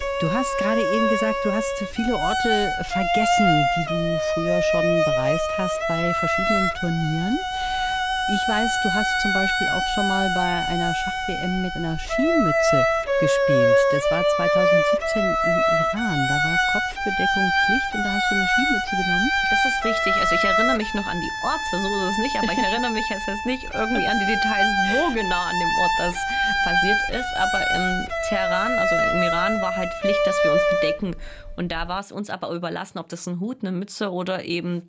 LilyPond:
\new Staff \with { instrumentName = "violin" } { \time 4/4 \tempo 4 = 62 cis''2 fis''4 f''4 | dis''2 e''4 fis''4~ | fis''1~ | fis''8 e''4 cis''4 d''4 e''8~ |
e''8 fis''4 g''4 fis''4 g''8~ | g''8 e''4 a''2~ a''8~ | a''8 g''4. a''4 g''4 | fis''4 e''2 d''4 | }